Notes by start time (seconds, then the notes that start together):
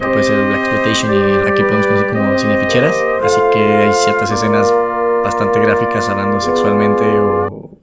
0.00 C4 G4 C5 D#5
1.07 G3 D5
1.58 B4
2.13 C4 C5 D#5
2.67 A#3
3.20 A3 F4 F5
4.28 A#3 A#4 D5
6.42 B3 G#4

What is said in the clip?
que puede ser el Black Exploitation y el aquí podemos conocer como cine ficheras. Así que hay ciertas escenas bastante gráficas hablando sexualmente o